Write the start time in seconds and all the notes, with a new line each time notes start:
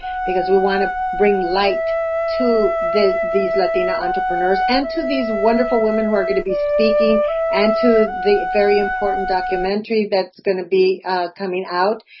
0.00 F#5
1.62 E5
4.00 F#5
4.82 E5
6.47 D5
7.27 E5
8.06 F#5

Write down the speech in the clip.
because we want to bring light to the, these Latina entrepreneurs and to these wonderful women who are going to be speaking and to the very important documentary that's going to be uh, coming out.